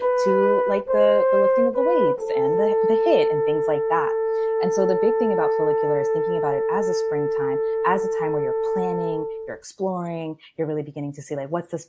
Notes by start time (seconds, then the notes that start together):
0.00 B4
0.86 C5
1.74 B4
2.18 A4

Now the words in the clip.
to like the, the lifting of the weights and the, the HIIT and things like that. And so the big thing about follicular is thinking about it as a springtime, as a time where you're planning, you're exploring, you're really beginning to see like, what's this